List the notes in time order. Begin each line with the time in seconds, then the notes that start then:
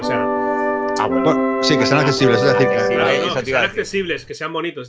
0.00 B3 D4 G4 D5
1.07 C4 E5
2.19 G3 B3 D5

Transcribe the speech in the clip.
O sea, Ah, bueno. bueno. sí, que sean accesibles, es decir, que, claro, no, que sean accesibles, que sean bonitos,